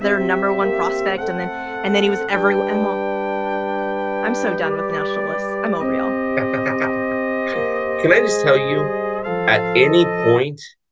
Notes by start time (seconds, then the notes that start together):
0.00 C4 G4 E5
0.60 A#3
1.16 A3 A4 F#5
2.30 G3 D4 B4 G5
4.62 G4 D5
5.79 C4 C5 D#5
7.52 A#3
8.07 G#3 G#4
8.69 G3
9.24 F3 A4 F5
9.82 D#5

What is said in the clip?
their number one prospect, and then and then he was every. And I'm all, I'm so done with nationalists. I'm over y'all. Can I just tell you, at any point,